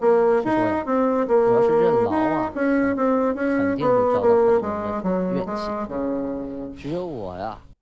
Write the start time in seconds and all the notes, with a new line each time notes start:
0.00 A#3
0.44 D#4
0.85 C4
1.27 A#3
2.09 D#4
2.54 C#4
2.96 C4
3.34 C#4
3.80 B3
4.20 A#3
4.60 G#3
5.02 F#3
5.45 G#3
5.87 C#3